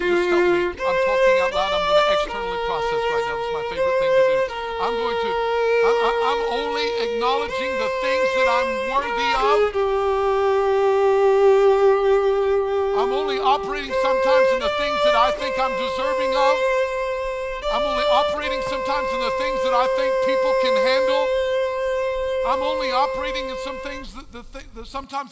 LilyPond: \new Staff \with { instrumentName = "violin" } { \time 4/4 \tempo 4 = 80 f'4 c''4 d''4 ais'4~ | ais'4 c''4 ais'2~ | ais'2 c''2 | ais'8 gis'8 g'2.~ |
g'2~ g'8 c''4 d''8~ | d''8 c''2. d''8~ | d''8 c''2.~ c''8~ | c''1 | }